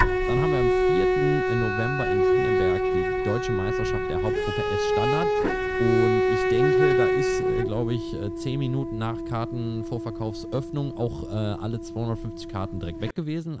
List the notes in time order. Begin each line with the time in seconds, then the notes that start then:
0.00 F#4
4.34 G#4
5.47 F#4
7.63 E4